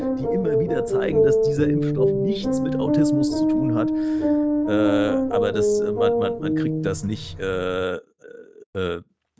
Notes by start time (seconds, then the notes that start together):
0.00 C4
0.23 A#3
0.43 A3
0.67 A#3
0.89 G3
1.11 A3
1.57 D3
1.97 G3
2.43 C4
2.85 D4
3.31 D#4
4.21 D4
4.64 D#4
4.84 D4
5.07 C4
5.30 A#3
5.51 G#3
5.96 A#3
6.39 D#3